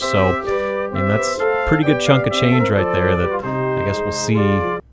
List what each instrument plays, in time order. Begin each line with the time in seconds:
0.00 tuba C4, trombone G4, horn C5, trumpet E5
0.45 tuba G3, horn B4, trumpet D5
0.90 tuba C4, horn C5, trumpet E5
1.14 tuba B3
1.38 tuba A3, trombone A4, trumpet F5
1.81 tuba B3, trombone G4, horn D5, trumpet G5
2.05 trumpet F5
2.29 tuba C4, trumpet E5
2.51 trombone A4, horn C5
2.59 trombone A#4
2.74 tuba F3, trombone A4, trumpet D5
3.20 tuba G3, trombone G4, horn B4
3.31 trombone F4
3.42 tuba C3, trombone D#4, horn G4, trumpet C5
3.90 tuba G#3, horn G#4
4.34 tuba G3, trombone F4, trumpet D5
4.61 tuba F3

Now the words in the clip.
So, I mean, that's pretty good chunk of change right there. That I guess we'll see